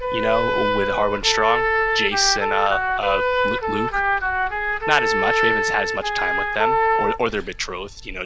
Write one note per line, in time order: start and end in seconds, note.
0.00 1.20 B4
1.23 2.11 A4
2.11 2.39 G4
2.39 2.69 A4
2.69 2.99 F#4
3.02 3.61 B4
3.61 3.91 A4
3.91 4.20 G4
4.20 4.49 F#4
4.49 4.79 G#4
4.81 6.01 A4
6.01 6.58 G#4
6.58 7.18 A4